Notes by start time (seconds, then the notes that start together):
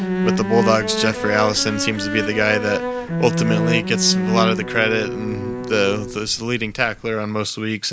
0.00 F#3
0.40 G3
0.75 A3
1.13 B3
1.55 C#4
1.95 D4
2.30 B3
3.08 E3
3.82 F#3
4.61 B2